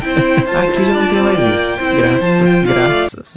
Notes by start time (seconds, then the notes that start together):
0.00 C4 E4 G5
0.06 C5
0.46 F4 A5
0.73 E4
0.93 D4 D5
1.13 C4
1.35 A#3 G5
1.76 C4 E4 C5
2.20 F3 F4 A5
2.45 G5
2.65 A#3 D5 F5
2.87 A3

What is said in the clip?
Aqui já não tem mais isso. Graças, graças.